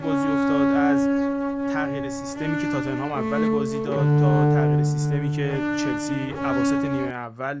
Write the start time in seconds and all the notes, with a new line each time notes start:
0.00 C#4
2.35 D4
3.14 A3
3.95 D3
5.51 D4
6.34 C#4